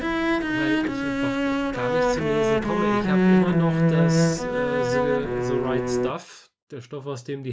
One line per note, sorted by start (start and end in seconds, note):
0.00 0.41 E4
0.41 0.85 D#4
0.87 1.73 C#4
1.73 2.17 B3
2.19 2.62 A3
2.63 3.04 G#3
3.04 3.47 F#3
3.51 4.36 E3
4.36 5.23 B3
5.23 6.10 B2